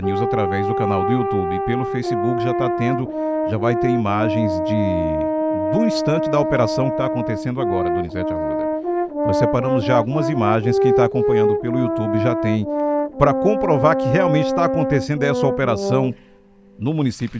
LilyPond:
\new Staff \with { instrumentName = "horn" } { \time 4/4 \tempo 4 = 119 g'1 | f'2 dis'4 f'4 | dis'1~ | dis'2. f'4 |
dis'4. f'8 d'4 c'8 d'8 | e'8 f'8 g'4 gis'4 e'4~ | e'4 d'4 c'2~ | c'2 b4 g4 | }